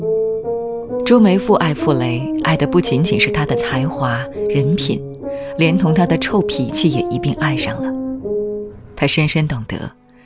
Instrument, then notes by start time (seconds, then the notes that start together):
tuba
0.00 A3
0.44 A#3
0.88 B3
1.78 E4
2.18 D#4
2.41 C#4
2.62 C4
2.84 A#3
3.03 G#3
3.48 A#3
3.73 C4
3.91 C#4
4.34 G#3
4.76 C#3
5.22 C#4
5.63 C4
5.84 A#3
6.05 C4
6.29 G#3
6.50 C#4
6.69 D#4
6.92 F4
7.36 D#4
7.59 C#4
7.77 C4
8.23 G#3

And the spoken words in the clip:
朱梅馥爱傅雷，爱的不仅仅是他的才华、人品，连同他的臭脾气也一并爱上了。他深深懂得，